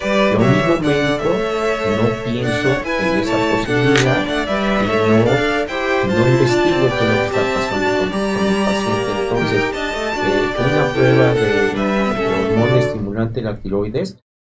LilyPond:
<<
  \new Staff \with { instrumentName = "violin" } { \time 4/4 \tempo 4 = 148 d''4 e''4 fis''4 e''4~ | e''2 fis''4 gis''4 | a''4 fis''4 g''8 fis''8 e''4~ | e''4 f''4 g''4 a''4~ |
a''4 g''4 a''2 | ais''2. g''4 | a''2 g''2 | fis''4 e''2 d''4 | }
  \new Staff \with { instrumentName = "violin" } { \time 4/4 b'4 cis''4 d''4 cis''4~ | cis''2 d''8 cis''8 b'4 | cis''4 a'4 d''2 | cis''4 d''4 c''2 |
d''2 e''4 d''4~ | d''2. ais'4 | dis''4 d''2 a'4~ | a'4 b'4 a'2 | }
  \new Staff \with { instrumentName = "viola" } { \time 4/4 g'2 a'2~ | a'2. e'4~ | e'4 d'2 b'4 | a'2 g'4 f'4~ |
f'4 g'2 fis'4 | g'1~ | g'4 fis'4 g'4 e'4 | d'4. cis'16 b16 cis'4 fis'4 | }
  \new Staff \with { instrumentName = "cello" } { \time 4/4 g4 fis8 e8 d4 a4~ | a2 d'4 e'4 | a4 d'8 cis'8 b8 a8 g4 | a4 d'4 e'4 f'8 e'8 |
d'8 c'8 b4 c'4 d'4 | g2 ais4~ ais16 dis16 dis'8 | d'8 a8 d'4 b4 cis'4 | d'4 g4 a4 d4 | }
>>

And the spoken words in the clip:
yo mismo médico no pienso en esa posibilidad y no, no investigo qué es lo que está pasando con, con mi paciente. Entonces, eh, una prueba de eh, hormona estimulante de la tiroides